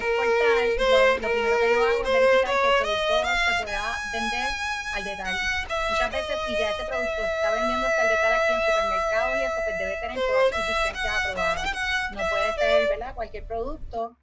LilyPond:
\new Staff \with { instrumentName = "violin" } { \time 4/4 \tempo 4 = 148 ais'2 c''4 ais'4~ | ais'4 c''4 cis''4 dis''4 | f''4 gis''2.~ | gis''4 fis''4 e''4 dis''4~ |
dis''4 e''2.~ | e''1~ | e''4 c''4 e''4 fis''4 | e''8 fis''16 g''16 fis''4 e''4 d''4 | }